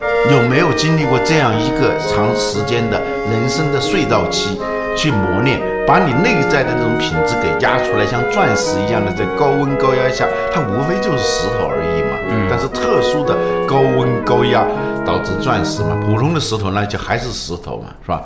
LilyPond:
<<
  \new Staff \with { instrumentName = "trumpet" } { \time 4/4 \tempo 4 = 118 f''4 dis''4 f''4 fis''4~ | fis''4 f''2.~ | f''4 dis''4 ais'4 dis''4 | f''4 fis''4 f''4 dis''4 |
f''4 fis''2 e''4~ | e''4 dis''2 e''4~ | e''4 dis''4 cis''4 dis''8 cis''8 | b'4 ais'2 b'4 | }
  \new Staff \with { instrumentName = "horn" } { \time 4/4 d''4 ais'2. | c''4 gis'2.~ | gis'2 f'4 ais'4 | gis'4 fis'4 ais'8 gis'8 fis'4 |
b'2 ais'4 b'4 | cis''4 b'2. | ais'4 fis'4 gis'4 dis'4~ | dis'4 e'4 dis'2 | }
  \new Staff \with { instrumentName = "trombone" } { \time 4/4 ais'4 g'4 d'4 dis'4~ | dis'4 cis'2.~ | cis'4 c'4 d'4 dis'4 | d'4 dis'4 d'4 dis'8 cis'8 |
b8 cis'8 dis'4 cis'4 gis'4 | fis'2. gis'4 | cis'4 b2 ais4 | gis2~ gis8 g8 gis4 | }
  \new Staff \with { instrumentName = "tuba" } { \time 4/4 ais4 dis'4 ais4 dis4 | gis4 cis4 cis'4 cis8 dis8 | f8 fis8 gis2 fis4 | f4 dis4 ais4 b8 ais8 |
gis4 dis8 f8 fis4 gis4 | ais4 b4 ais4 gis4 | fis4 b4 f4 g4 | gis4 cis4 dis4 gis,4 | }
>>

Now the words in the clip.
有没有经历过这样一个长时间的人生的隧道期去磨练，把你内在的那种品质给压出来，像钻石一样的在高温高压下，它无非就是石头而已嘛。嗯。但是特殊的高温高压导致钻石嘛，普通的石头那就还是石头嘛，是吧？